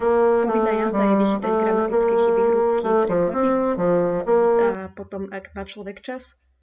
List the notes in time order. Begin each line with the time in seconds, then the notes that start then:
0.00 A#3
0.47 A3
0.92 G3
1.42 A3
1.90 A#3
2.82 A3
3.08 F3
3.32 C4
3.76 F3
4.25 A#3